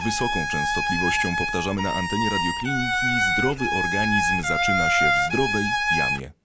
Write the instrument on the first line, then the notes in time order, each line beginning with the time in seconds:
violin
0.00 G#5
1.77 A#5
2.64 F#5
3.58 G#5
4.43 F5
5.29 G#5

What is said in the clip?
wysoką częstotliwością częstotliwością powtarzamy na antenie radiokliniki, zdrowy organizm zaczyna się w zdrowej jamie